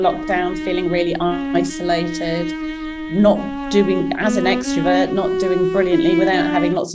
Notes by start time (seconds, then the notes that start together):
0.02 D#4
1.28 C#4
1.68 D#4
3.35 C#4
4.22 B3
4.63 C#4
5.07 F#4
5.90 E4
6.31 D4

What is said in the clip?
locked down, feeling really isolated, not doing as an extrovert, not doing brilliantly without having lots